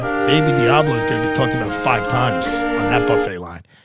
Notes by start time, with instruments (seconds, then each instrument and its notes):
0.00 double bass D4, viola G4 A#4, clarinet F5
0.43 viola F4
0.81 viola D#4, double bass D#4, clarinet G5
1.64 double bass G#3, viola C5, clarinet F5
2.05 viola D4
2.27 viola C4
2.44 double bass A#3, viola D4
2.50 viola A#4
2.88 viola G#4